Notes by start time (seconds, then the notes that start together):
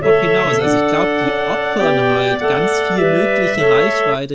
0.00 A3 A4 C#5 E5
0.60 D4 D5 F#5
1.20 C#4
1.77 B3 G4 G5
2.39 A3 A4 F#5
2.96 G3 B4 E5
3.56 A3 A4 C#5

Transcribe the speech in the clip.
drauf hinaus. Also ich glaube, die opfern halt ganz viel mögliche Reichweite,